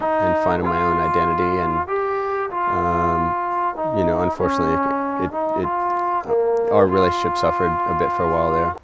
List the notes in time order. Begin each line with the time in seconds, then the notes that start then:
0.00 D#4
0.65 F4
1.87 G4
2.50 F4
3.75 D#4
4.38 C#4
5.31 D#4
5.63 F4
6.25 A#3
6.88 F4